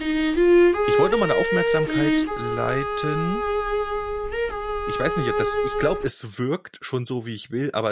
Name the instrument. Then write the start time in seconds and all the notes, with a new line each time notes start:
viola
0.00 D#4
0.36 F4
0.73 G#4
1.11 A#4
1.86 D#4
2.26 G#4
4.33 A#4
4.50 G#4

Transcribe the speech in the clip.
Ich wollte mal eine Aufmerksamkeit leiten. Ich weiß nicht, ob das, ich glaube, es wirkt schon so, wie ich will, aber